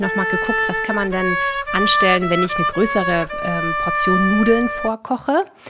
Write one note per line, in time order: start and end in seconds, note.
0.01 1.10 A4
1.11 1.65 C#5
1.65 2.20 D5
2.20 2.47 E5
2.48 2.72 D5
2.72 3.27 C#5
3.29 4.91 D5